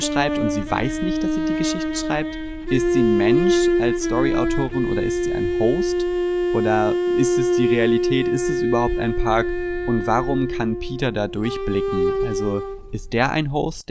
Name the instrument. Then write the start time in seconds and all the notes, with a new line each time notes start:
viola
0.00 D4
0.66 D#4
2.66 F4
4.01 E4
4.70 F4
11.43 G4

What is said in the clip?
schreibt und sie weiß nicht, dass sie die Geschichten schreibt? Ist sie ein Mensch als Storyautorin oder ist sie ein Host? Oder ist es die Realität? Ist es überhaupt ein Park? Und warum kann Peter da durchblicken? Also ist der ein Host,